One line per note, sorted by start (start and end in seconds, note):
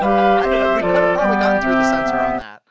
0.00 0.40 G3
0.00 0.79 G4
0.00 0.40 B4
0.00 0.42 F5
0.41 0.82 C4
0.41 0.81 C5
0.41 0.81 E5
0.79 1.21 F3
0.79 1.19 F4
0.79 1.18 A4
0.79 1.61 D5
1.18 1.61 G3
1.18 1.59 B3
1.18 2.38 G4
1.60 2.41 C3
1.60 2.00 C4
1.60 2.41 E5
2.02 2.42 B3